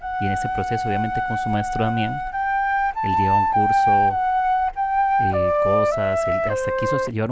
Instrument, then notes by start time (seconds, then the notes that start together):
flute
0.00 F#5
2.32 G5
2.94 A5
3.53 G5
4.10 F#5
4.76 G5
5.32 D5
5.91 E5
6.49 C5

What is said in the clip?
Y en ese proceso, obviamente, con su maestro Damián, él lleva un curso eh, cosas. Él hasta quiso llevar